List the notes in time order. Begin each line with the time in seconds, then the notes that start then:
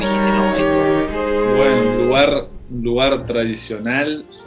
0.00 G3 D#4 A#4 C#5
0.57 D#3 G4
1.09 G#3 G#4 C5